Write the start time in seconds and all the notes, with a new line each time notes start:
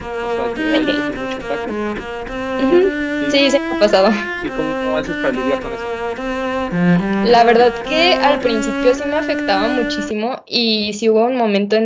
0.00 A#3
0.56 D#4
0.83 D4
1.15 C4
1.40 A#3
1.68 G#3
1.98 A#3
2.28 C4
2.81 D4
3.38 E4
3.89 F4
4.48 C4
5.06 D4
5.34 C4
5.62 A#3
6.17 C4
6.71 F3
6.99 G3
7.32 A3
7.61 A#3
7.85 C4
8.43 C#4
8.97 D4